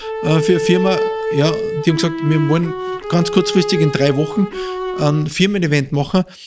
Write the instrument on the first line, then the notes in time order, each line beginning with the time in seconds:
violin
0.00 A4
1.88 E4
2.64 F#4
3.01 G#4
4.52 F#4